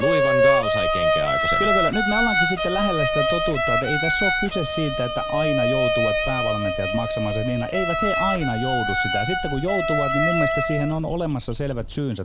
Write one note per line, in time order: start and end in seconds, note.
0.00 0.62 C#5
0.62 1.26 D#5
1.26 1.91 E5
1.92 2.56 F#5
2.56 3.53 D#5
3.54 3.83 E5
3.83 4.48 F#5
4.50 7.73 D#5
7.73 8.37 E5
8.40 9.67 F#5
9.67 10.96 E5